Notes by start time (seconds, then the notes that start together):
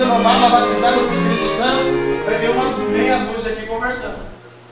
0.00 G3 D#4 A#4 D#5
0.54 G#3 G#4 C5
0.83 C4
1.08 F3 C#4 C#5
1.35 D#3 D#4 G4
1.64 C#3 F4 G#4 C5
1.92 A#4
2.20 D#3 D#4
2.47 G4
2.63 C#4
2.72 G#2 C4 D#4 G#4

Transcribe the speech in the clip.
renovada, batizada com o Espírito Santo. Vai ter uma meia dúzia aqui conversando.